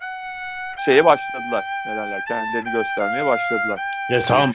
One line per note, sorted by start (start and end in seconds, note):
0.00 0.75 F#5
0.76 2.26 G5
2.26 2.63 A5
2.65 3.00 G5
3.00 3.75 F5
3.76 4.51 G5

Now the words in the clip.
şeye başladılar. Ne derler? Kendilerini göstermeye başladılar. Ya tamam.